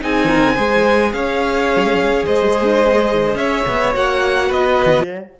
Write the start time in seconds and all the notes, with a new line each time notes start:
0.00 C4 D#4 G#4 G#5
0.28 A#4
0.54 G#3 G#4 C5
1.12 C#4 C#5 F5
2.25 G#3 C5 D#5
3.34 C#4 C#5 E5
3.67 B3
3.93 A#3 F#4 F#5
4.48 B3 B4 D#5